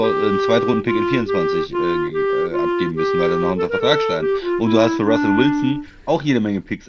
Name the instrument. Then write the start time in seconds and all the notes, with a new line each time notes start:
clarinet
0.00 G4
0.84 F4
1.24 G4
1.71 F4
2.10 G4
2.49 F4
2.94 G4
3.55 A4
3.69 A#4
3.79 A4
4.19 G4
4.41 F4
4.61 E4
5.00 D4